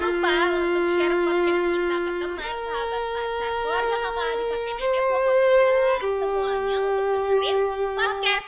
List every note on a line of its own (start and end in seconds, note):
0.00 2.38 F4
2.42 4.80 A#4
4.80 6.00 C5
6.01 8.41 G4